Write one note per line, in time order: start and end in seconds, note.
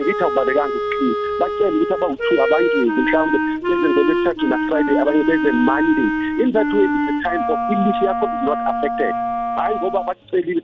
0.00 2.14 G#4
2.19 2.86 A#4
2.86 3.58 D#4
3.61 4.33 F4
4.35 4.71 D#4
4.71 5.04 D4
5.04 6.49 D#4
6.54 7.23 D4
7.23 10.12 A#3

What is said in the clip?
ngithi awubalekanga ukuqina bacela ukuthi abawu-two abangezi mhlawumbe beze ngolwesithathu na-friday abanye beze monday. In that way it's a time of ilishi yakho is not affected. Hayi ngoba bakucelile